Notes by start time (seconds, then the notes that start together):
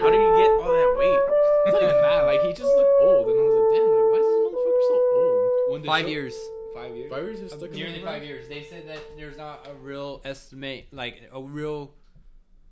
0.00 A4
0.65 B4
0.95 C#5
1.28 D5
2.60 C#5
3.23 A4
4.52 B4
5.82 A4